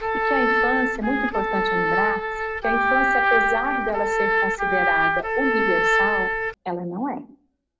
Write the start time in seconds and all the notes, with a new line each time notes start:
0.00 A4
1.01 G#4
1.32 A4
2.62 G4
3.92 A4
4.57 G4
5.22 A4